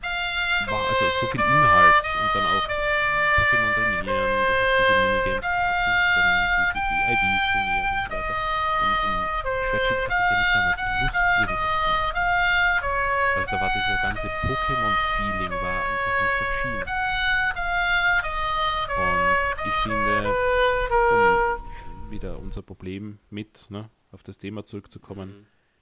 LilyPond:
\new Staff \with { instrumentName = "oboe" } { \time 4/4 \tempo 4 = 89 f''4 c''4 d''4 dis''4 | d''2 c''2 | f''2 g''2 | dis''2 c''4 f''4 |
fis''8 f''8 dis''4 f''4 cis''4 | fis''4 dis''2 cis''4~ | cis''4 fis''4 f''4 dis''4 | cis''4 dis''8 cis''8 b'4 ais'4 | }